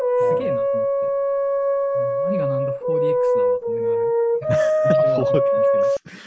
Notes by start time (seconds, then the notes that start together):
0.00 B4
0.40 C#5
2.81 B4
3.61 A#4
4.42 D#5
5.20 C#5